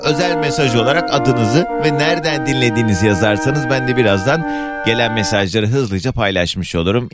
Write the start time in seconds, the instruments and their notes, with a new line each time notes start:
0.00 bassoon A#3, clarinet D4, oboe A#4, flute F5
0.57 bassoon C4, clarinet D#4
1.09 bassoon D4, clarinet F4
1.66 bassoon A#3, clarinet D4
2.20 clarinet D#4, bassoon D#4, flute G5
4.37 bassoon D4, clarinet D4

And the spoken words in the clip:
Özel mesaj olarak adınızı ve nereden dinlediğinizi yazarsanız ben de birazdan gelen mesajları hızlıca paylaşmış olurum.